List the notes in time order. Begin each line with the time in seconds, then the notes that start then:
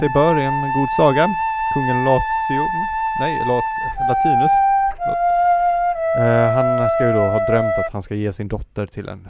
0.00 A5
3.95 G5
4.98 F5
5.93 E5